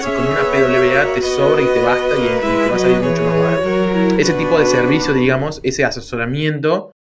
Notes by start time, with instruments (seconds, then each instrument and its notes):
0.00 cello C#4, viola G#4, violin C#5 E5
0.33 cello B3
0.62 cello A#3, viola F#4
1.20 cello B3, violin B4 D#5
2.12 cello A#3
2.41 cello G#3, viola E4, violin E5
2.70 cello F#3, viola F#4, violin D#5
3.00 cello E3, viola G#4, violin C#5
3.58 cello F#3, viola F#4, violin A#4
3.93 viola E4
4.20 cello B2, viola D4, violin F#4 B4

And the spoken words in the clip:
Si con una PWA te sobra y te basta y, te va a salir mucho más barato. Ese tipo de servicio, digamos, ese asesoramiento,